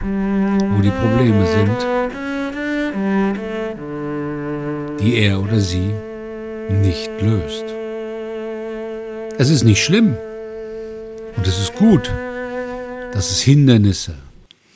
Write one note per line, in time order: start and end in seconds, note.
0.02 0.85 G3
0.85 1.26 C4
1.26 1.66 A3
1.66 2.08 B3
2.13 2.53 C#4
2.53 2.93 D4
2.93 3.35 G3
3.36 3.76 A3
3.76 5.43 D3
5.46 11.33 A3
11.33 11.73 A#3
11.73 13.41 B3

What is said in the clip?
wo die Probleme sind, die er oder sie nicht löst. Es ist nicht schlimm und es ist gut, dass es Hindernisse,